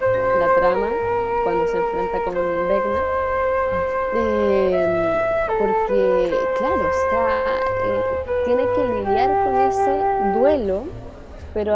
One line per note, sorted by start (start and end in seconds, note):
0.00 0.73 C5
0.73 2.31 A#4
2.34 4.70 C5
4.71 5.48 E5
5.48 5.87 A4
5.87 6.27 B4
6.30 8.25 C5
8.25 9.03 B4
9.03 10.61 G4